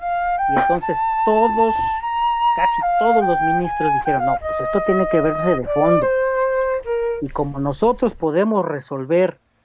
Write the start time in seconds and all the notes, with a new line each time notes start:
0.00 F5
0.37 G5
0.80 A5
2.01 A#5
2.82 F5
3.20 G5
3.62 G#5
4.04 G5
4.19 F5
4.41 D#5
5.65 D5
6.01 C5
6.84 A#4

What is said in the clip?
Y entonces todos, casi todos los ministros dijeron, no, pues esto tiene que verse de fondo. Y como nosotros podemos resolver